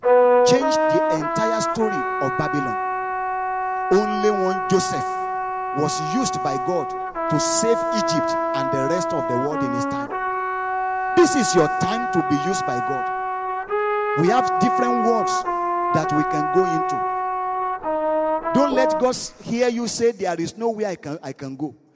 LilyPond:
\new Staff \with { instrumentName = "trombone" } { \time 4/4 \tempo 4 = 101 b4 dis'4 e'4 fis'4~ | fis'1~ | fis'1 | e'1 |
cis'4 fis'2.~ | fis'2. gis'4 | fis'2 f'4 fis'4~ | fis'2 dis'4 e'8 dis'8 | }